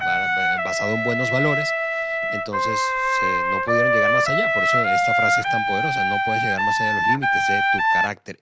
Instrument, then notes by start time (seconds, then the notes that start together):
trumpet
0.00 F#5
0.57 E5
2.52 C5
3.67 D5
4.25 E5
4.84 F5
5.43 G5
6.57 A5
7.21 G5
7.78 A5